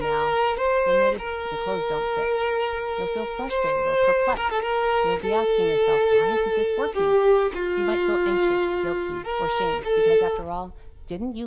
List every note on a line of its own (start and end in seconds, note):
0.00 0.57 A#4
0.57 1.15 C5
1.18 3.49 A#4
3.49 4.35 C5
4.36 4.50 A#4
4.50 4.62 A4
4.62 5.19 A#4
5.23 6.94 A4
6.94 7.51 G4
7.54 9.24 F4
9.24 9.81 A#4
9.84 10.42 A4